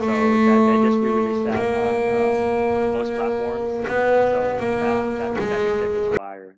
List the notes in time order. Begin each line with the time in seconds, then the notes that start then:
0.00 A3
1.55 A#3
3.87 B3
4.59 A#3
5.38 G#3